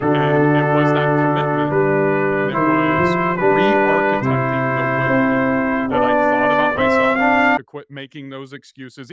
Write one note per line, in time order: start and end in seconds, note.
0.00 1.69 D3
0.00 2.52 D4
0.00 1.69 F#4
0.00 1.69 A4
1.69 2.52 G3
1.69 7.57 G4
1.69 2.53 B4
2.52 2.95 D#3
2.52 3.36 E4
2.52 3.36 C5
2.97 3.39 F3
3.36 4.20 G3
3.36 4.23 D4
3.36 4.21 B4
4.20 5.05 C3
4.20 5.90 E4
4.20 5.90 C5
5.07 5.90 C4
5.90 6.75 B3
5.90 6.74 D4
5.90 6.77 D5
6.76 7.18 C4
6.76 7.57 C4
6.76 7.15 E5
7.15 7.57 D4
7.15 7.57 F5